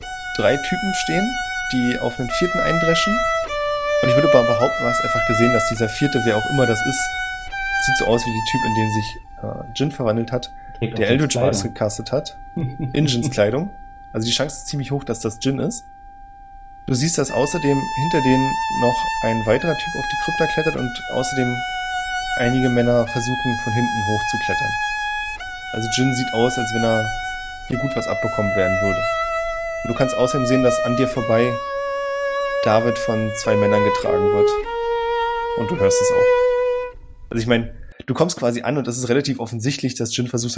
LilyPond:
\new Staff \with { instrumentName = "violin" } { \time 4/4 \tempo 4 = 52 fis''2 e''4 d''4 | e''4 fis''4. g''8 a''4 | g''1~ | g''2. a''4~ |
a''4 gis''4 fis''2 | gis''2 fis''2 | e''2 dis''4 cis''4~ | cis''4 b'8 gis'8 ais'4 b'4 | }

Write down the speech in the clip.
drei Typen stehen, die auf einen vierten eindreschen. Und ich würde mal behaupten, du hast einfach gesehen, dass dieser vierte, wer auch immer das ist, sieht so aus wie die Typ, in den sich äh, Jin verwandelt hat, Trägt der Eldritch. Blast gecastet hat in Jins Kleidung. Also die Chance ist ziemlich hoch, dass das Jin ist. Du siehst, dass außerdem hinter denen noch ein weiterer Typ auf die Krypta klettert und außerdem einige Männer versuchen, von hinten hochzuklettern. Also Jin sieht aus, als wenn er hier gut was abbekommen werden würde. Und du kannst außerdem sehen, dass an dir vorbei David von zwei Männern getragen wird. Und du hörst es auch. Also ich meine, du kommst quasi an und es ist relativ offensichtlich, dass Jin versucht